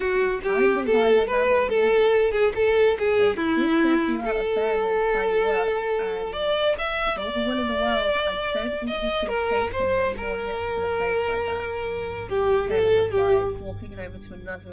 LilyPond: \new Staff \with { instrumentName = "violin" } { \time 4/4 \tempo 4 = 142 fis'4 g'4 a'4 b'4 | a'4. gis'8 a'4 gis'4 | e'2 a'2~ | a'2. d''4 |
e''4 d''2.~ | d''4 dis''4 ais'4 c''4 | ais'1~ | ais'4 g'4 a'4 g'4 | }